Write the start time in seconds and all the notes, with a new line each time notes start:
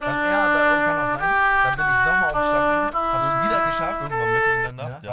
0.01 D4
1.19 G4
1.76 F#4
2.32 D4
2.92 E4
4.10 A4